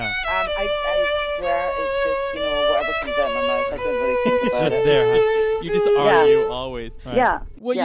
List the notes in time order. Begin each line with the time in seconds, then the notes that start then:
0.00 F#5
0.24 E5
0.47 D5
1.43 C#5
2.36 D5
2.80 E5
3.06 D5
3.25 C#5
3.77 B4
4.69 A4
5.67 G#4
6.07 A4